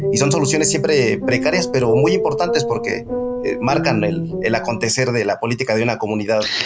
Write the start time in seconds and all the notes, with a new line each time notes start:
0.00 G3
1.21 C4
1.51 B3
1.85 A3
2.45 A#3
3.08 B3
3.68 E3
4.30 F#3